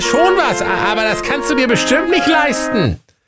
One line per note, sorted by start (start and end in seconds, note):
0.00 0.40 A#3
0.00 1.62 F4
0.00 0.41 A#4
0.00 0.38 C#5
0.38 1.23 A3
0.38 0.62 C5
0.38 1.00 F5
0.63 0.82 A#4
0.82 1.23 C5
1.05 1.24 D#5
1.24 1.66 A#3
1.24 1.64 A#4
1.24 1.65 C#5
1.64 2.07 C4
1.64 2.07 D#4
1.64 2.86 G#4
1.64 2.08 D#5
2.07 2.47 C#4
2.07 2.49 C#4
2.07 2.49 F5
2.47 2.86 C4
2.47 2.86 D#4
2.47 2.86 D#5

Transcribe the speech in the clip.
schon was, aber das kannst du dir bestimmt nicht leisten.